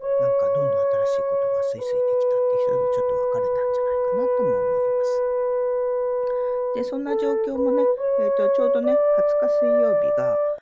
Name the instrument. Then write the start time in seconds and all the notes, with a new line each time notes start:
horn
0.00 C#5
1.78 B4
7.07 A4
7.54 B4
7.97 C#5
8.83 D5